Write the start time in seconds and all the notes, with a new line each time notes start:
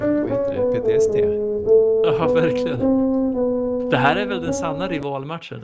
0.00 D4
0.29 C#4
0.55 B3
0.83 A3
1.08 G#3
1.65 A3
2.22 B3
2.79 C4
3.33 B3
4.46 C#4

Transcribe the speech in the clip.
vad heter det, PTSD? Ja, verkligen. Det här är väl den sanna rivalmatchen.